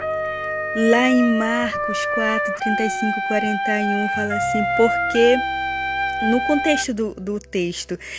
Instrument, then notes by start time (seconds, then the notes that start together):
trumpet
0.00 D#5
1.71 D5
2.59 G5
4.29 F5
5.14 G5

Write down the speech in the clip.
Lá em Marcos 4, 35, 41, fala assim: porque no contexto do, do texto,